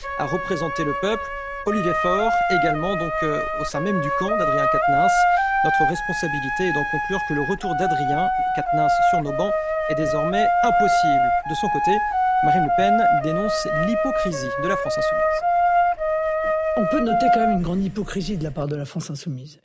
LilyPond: \new Staff \with { instrumentName = "flute" } { \time 4/4 \tempo 4 = 109 cis''2. dis''4 | f''4 dis''4.~ dis''16 cis''4 dis''16~ | dis''8. f''4 g''4 gis''4~ gis''16~ | gis''4.~ gis''16 fis''2 f''16~ |
f''8. dis''2 f''4~ f''16~ | f''8. gis''4~ gis''16 fis''4 f''4 | dis''2 cis''4 dis''4 | f''4 dis''2 f''4 | }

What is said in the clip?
à représenter le peuple. Olivier Faure, également donc euh, au sein même du camp d'Adrien Quatennens. Notre responsabilité est d'en conclure que le retour d'Adrien Quatennens sur nos bancs est désormais impossible. De son côté, Marine Le Pen dénonce l'hypocrisie de la France insoumise. On peut noter quand même une grande hypocrisie de la part de la France insoumise,